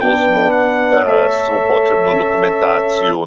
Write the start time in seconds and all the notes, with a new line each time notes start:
0.00 B3 D4 B4 G5
0.51 F#5
1.04 A3 A4 C#5 E5
2.12 C#4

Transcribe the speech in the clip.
uzmu e, svu potrebnu dokumentaciju,